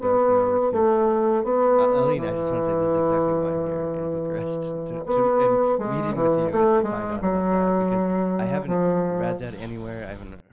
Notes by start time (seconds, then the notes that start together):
0.00 B3
0.72 A3
1.43 B3
2.15 E3
5.05 B3
5.78 G#3
6.14 E3
6.51 A3
6.82 G#3
7.21 F#3
8.66 F3